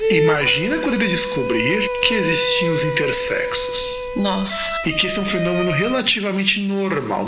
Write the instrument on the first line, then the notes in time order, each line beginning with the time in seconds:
violin
0.00 A4
0.39 B4
4.49 E5
4.89 D#5